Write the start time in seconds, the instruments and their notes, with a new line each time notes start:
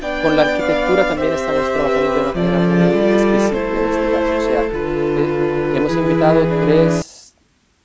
0.00 cello B3, viola D4, violin D5 G5
0.59 violin F5
1.17 cello C4, viola G4, violin C5 E5
1.80 violin B4
2.34 cello F3, viola F4, violin A4 D5
2.93 cello G3
3.52 cello A3, viola E4, violin C5
4.72 cello D3, viola F4, violin B4
5.86 cello E3, viola E4, violin G#4
6.49 viola D4